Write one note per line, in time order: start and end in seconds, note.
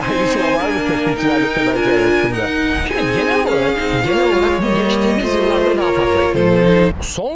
0.00 0.58 C4
0.00 0.59 D#4
0.00 0.58 C5
0.00 1.15 G#5
0.58 1.16 A#3
0.58 1.17 D4
0.58 2.89 A#4
1.16 1.74 D#4
1.16 1.73 D#4
1.16 1.74 G5
1.73 2.30 D4
1.73 2.31 F4
1.73 2.32 G#5
2.30 2.88 D#4
2.30 3.45 D#4
2.30 2.89 F#5
2.89 3.48 C4
2.89 4.04 G#4
2.89 3.45 G#5
3.45 3.74 C#4
3.45 3.77 C#4
3.45 4.61 F5
3.75 4.03 C4
3.75 4.02 D#4
4.02 4.32 A#3
4.02 4.60 F4
4.02 5.19 C#5
4.33 4.62 G#3
4.61 5.19 G3
4.61 5.19 A#3
4.61 5.76 D#5
5.21 5.77 A3
5.21 6.62 F4
5.21 5.77 C5
5.77 6.34 A#3
5.77 6.34 A#4
5.77 6.34 C#5
6.34 6.92 F3
6.34 6.92 A4
6.34 6.92 C5
6.62 6.91 D#4